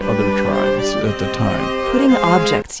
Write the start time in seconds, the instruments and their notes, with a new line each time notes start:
0.00 cello G3, viola D4, violin G4 B4
0.53 violin C5
0.79 violin D5
1.04 viola C4, cello C4, violin D#5
1.55 viola G4, violin C5
1.83 cello A#3
2.08 cello G#3, viola G#4, violin F5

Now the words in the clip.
other tribes at the time. Putting objects